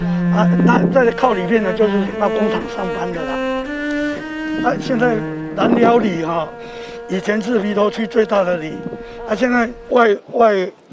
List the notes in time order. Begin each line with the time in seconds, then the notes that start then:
0.00 F3
1.03 A#3
1.57 A3
1.80 G3
2.11 A3
2.61 A#3
3.16 C4
3.65 D4
4.18 D#4
4.70 D#3
5.73 A#3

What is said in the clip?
啊，那在靠里面的就是那工厂上班的啦。啊，现在南寮里哈，以前是鼻头区最大的里，啊，现在外外。